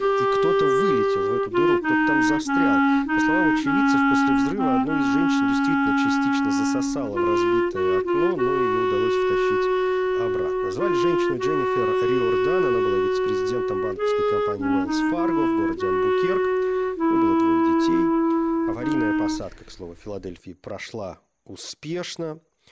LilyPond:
\new Staff \with { instrumentName = "clarinet" } { \time 4/4 \tempo 4 = 99 g'2~ g'8 f'8 dis'4 | cis'4 dis'4 cis'4. c'8 | cis'2.~ cis'8. f'16~ | f'8. fis'8 f'8 fis'2~ fis'16~ |
fis'4.~ fis'16 f'4 fis'4~ fis'16~ | fis'2. gis'4 | cis'8 dis'8 e'4 fis'2 | e'2. dis'4 | }